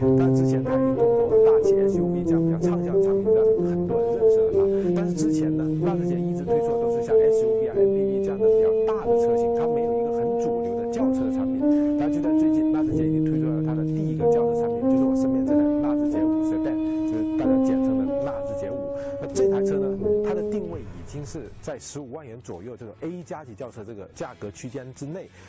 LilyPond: \new Staff \with { instrumentName = "tuba" } { \time 4/4 \tempo 4 = 93 c4 c'8 ais8 a8 g8 f8 e8 | f8 g8 a8 f8 ais8 a8 g8 f8 | dis4 f4 ais4 a4 | g4 a4 ais2~ |
ais4 c'4 d'4 dis'4 | dis2 ais4 c'4 | d'4 dis'2 c'4 | cis'2 g4 gis4 | }